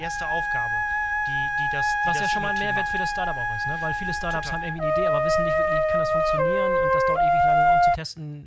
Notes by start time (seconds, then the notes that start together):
0.00 G#5
4.79 D#5
6.38 C5
7.15 F5